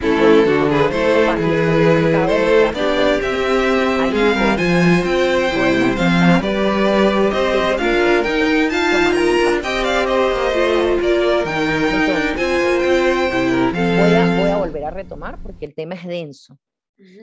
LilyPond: <<
  \new Staff \with { instrumentName = "violin" } { \time 4/4 \tempo 4 = 131 a'4. b'8 c''4 b'4~ | b'4 c''4 d''4 e''4~ | e''4 f''4 gis''4 g''4~ | g''4 f''4 d''2 |
dis''4 f''4 g''4 a''4 | ais''4 g''8 f''8 dis''2 | d''4 g''2 gis''4 | g''2 f''2 | }
  \new Staff \with { instrumentName = "violin" } { \time 4/4 e'4 fis'8 gis'8 a'4 gis'4~ | gis'4 a'4 g'2~ | g'4 gis'8 ais'8 c''2~ | c''2 b'2 |
c''4 ais'2 f''4 | ais'4 dis''8 d''8 c''2 | ais'2. c''4~ | c''4. ais'8 a'2 | }
  \new Staff \with { instrumentName = "viola" } { \time 4/4 cis'4 d'4 e'2~ | e'2 d'4 c'4~ | c'2 f'2 | e'4 c'4 g'2~ |
g'4 f'4 dis'4 f'4~ | f'4 g'2 f'4~ | f'4 dis'2 f'4~ | f'4 e'4 c'2 | }
  \new Staff \with { instrumentName = "cello" } { \time 4/4 a4 d4 a4 e4~ | e4 a4 b4 c'4~ | c'4 gis8 g8 f4 c'4 | c4 f4 g2 |
c'4 d'4 dis'2~ | dis'8 d'8 c'4. ais8 a4 | ais4 dis4 dis'8 d'8 c'8 ais8 | c'4 c4 f2 | }
>>